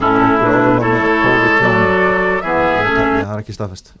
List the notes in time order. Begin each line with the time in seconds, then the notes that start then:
0.00 A2 C#4 E4 A4
0.40 D4 B4
0.79 A3 E4 A4 C#5
1.22 G#3
1.60 F#3 F#4 D5
2.41 E3 B3 G#4 E5
2.83 A3 C#4